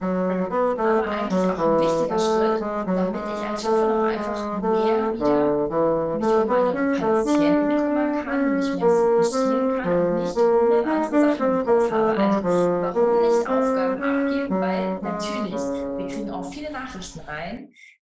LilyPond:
\new Staff \with { instrumentName = "bassoon" } { \time 4/4 \tempo 4 = 116 fis4 b8 a8 gis8 fis8 e4 | a4 gis8 fis8 gis4 a4 | gis4 a4 d4 e4 | a8 b8 cis'8 a8 d'2 |
cis'4 ais4 c'4 f4 | ais4 dis'8 d'8 c'8 ais8 a8 g8 | f4 ais4 c'4 cis'4 | fis4 gis4 cis2 | }